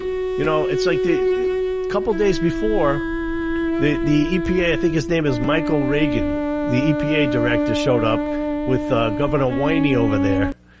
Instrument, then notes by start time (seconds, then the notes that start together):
viola
0.00 F#4
2.10 E4
5.24 D4
9.49 C#4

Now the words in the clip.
You know, it's like the, the couple days before the the EPA. I think his name is Michael Regan, The EPA director showed up with uh, Governor Whitey over there,